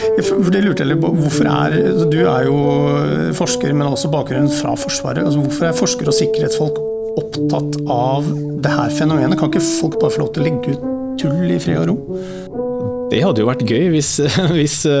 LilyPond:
\new Staff \with { instrumentName = "tuba" } { \time 4/4 \tempo 4 = 139 a8 g8 fis4 e4 d4 | a4 ais4 b4 fis4 | b4 cis'4 d'4 cis'4 | d'4 b4 a2~ |
a4 d2. | d'4 dis'4 e'4 a4 | b4 c'4 cis'4 cis4 | fis4 b2. | }